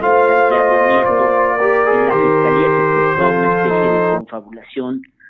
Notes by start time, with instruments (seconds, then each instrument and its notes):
0.00 tuba A3, trombone F4, horn C5, trumpet F5
0.51 trumpet D#5
1.04 tuba A#3, trumpet D5
1.57 trombone G4, horn A#4
1.85 trombone G#4
2.09 tuba D#3, trombone G4, trumpet C5
3.17 tuba F3, trombone F4, horn A4
3.68 trombone D#4